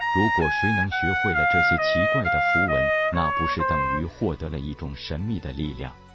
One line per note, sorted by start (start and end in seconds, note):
0.00 0.41 A#5
0.41 0.85 G#5
0.90 1.34 F#5
1.34 1.78 F5
1.78 2.22 D#5
2.24 2.68 F5
2.68 3.12 D#5
3.13 3.58 C#5
3.59 4.03 C5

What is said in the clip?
如果谁能学会了这些奇怪的符文，那不是等于获得了一种神秘的力量？”